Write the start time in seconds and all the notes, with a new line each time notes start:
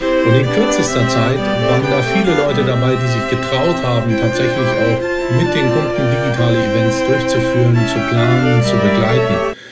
0.00 C4 E4 G4 C5
0.43 B3 D4 D5
0.87 C4 E5
1.36 G3 B3 D5
1.59 A3 C4
1.81 B3 D4 G5
2.04 A3 C4
2.24 B3 D4 F5
2.47 G3 B3 E5
2.72 C4
4.08 E4 C5 G5
4.32 D4 F4
4.54 E4 G4
4.77 C4 E4
4.97 F4 A5
5.21 E4
5.45 D4 D5
5.69 C4
5.90 A#3 G5
6.36 C4 E4 C5
7.73 C#4 E5 A5
7.95 G5
8.15 D4 F4 F5
8.41 A4 D5
8.62 G3 A#4 E5
9.07 A3 A4 C#5
9.31 G4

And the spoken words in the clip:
Und in kürzester Zeit waren da viele Leute dabei, die sich getraut haben, tatsächlich auch mit den Kunden digitale Events durchzuführen, zu planen, zu begleiten.